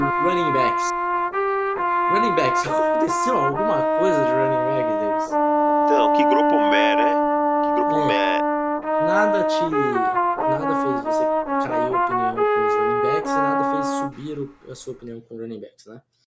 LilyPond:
\new Staff \with { instrumentName = "trombone" } { \time 4/4 \tempo 4 = 136 f'2. g'4 | f'2 dis'4 f'4 | dis'1 | d'1~ |
d'1 | dis'2 gis'8 fis'8 f'8 dis'8 | cis'4 dis'4 cis'8 dis'8 f'8 fis'8 | gis'2 cis'2 | }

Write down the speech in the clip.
running backs. Running backs, aconteceu alguma coisa de running back, Davis? Então, que grupo meh, né? Que grupo é, meh. Nada te. Nada fez você cair a opinião com os running backs e nada fez subir a sua opinião com running backs, né?